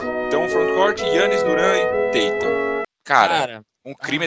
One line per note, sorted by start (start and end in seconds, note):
0.00 0.48 B3
0.00 0.49 D#4
0.00 0.97 F#4
0.00 0.95 D#5
0.49 0.98 A3
0.49 0.96 C#4
0.96 1.42 G#3
0.96 2.39 B3
0.96 1.45 G#4
0.96 1.45 E5
1.42 1.89 F#3
1.42 1.90 A4
1.42 1.92 D#5
1.90 2.39 G#3
1.90 2.85 G#4
1.90 2.85 E5
2.41 2.85 A#3
2.41 2.85 C#4